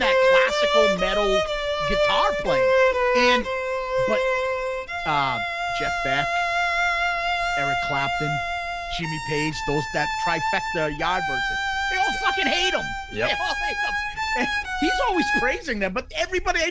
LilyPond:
\new Staff \with { instrumentName = "violin" } { \time 4/4 \tempo 4 = 123 c''4 d''4 dis''4 d''4~ | d''4 c''4 b'4 c''4~ | c''2 f''2~ | f''1~ |
f''2~ f''8 ais''4 a''8~ | a''2~ a''8 g''4.~ | g''2. gis''4~ | gis''4 a''8 gis''8 fis''4 gis''4 | }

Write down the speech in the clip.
that classical metal guitar playing, and but uh Jeff Beck, Eric Clapton, Jimmy Page, those that trifecta Yardbirds. They all fucking hate him. Yep. They all hate him. And he's always praising them, but everybody I